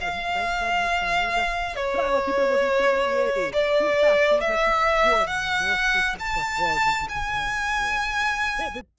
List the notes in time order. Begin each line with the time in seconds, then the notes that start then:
0.00 F5
1.75 C#5
3.53 D5
4.40 E5
5.27 F#5
6.19 A5
7.08 G#5